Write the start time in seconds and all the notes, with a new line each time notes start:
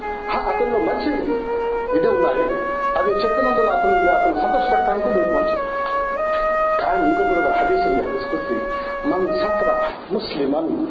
0.00 G#4
1.26 A#4
1.87 B4
2.49 C#5
3.09 D#5
3.70 F5
4.33 F#5
4.96 D#5
5.56 C#5
6.17 D#5
6.78 F5
8.04 C#5
9.26 D#5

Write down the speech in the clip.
అతనిలో మంచి ఇది ఉన్నాయి అది చెప్పినందుకు అతను అతను సంతోషపెట్టడానికి మీకు మంచిది. కానీ ఇంకొకటి ఒక హదీస్ ఉంది హదీస్ కుర్తి మన్ సత్ర ముస్లిమన్